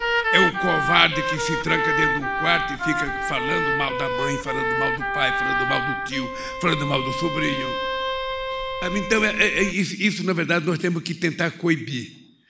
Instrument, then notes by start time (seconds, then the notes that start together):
oboe
0.00 A#4
0.23 A4
0.53 G4
1.11 C5
1.36 A#4
1.66 A4
2.21 G4
2.79 F4
3.05 G4
3.35 A4
3.87 B4
4.45 A4
4.99 G4
6.11 C5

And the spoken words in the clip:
É o covarde que se tranca dentro de um quarto e fica falando mal da mãe, falando mal do pai, falando mal do tio, falando mal do sobrinho. Então, é, é, é isso, isso, na verdade, nós temos que tentar coibir.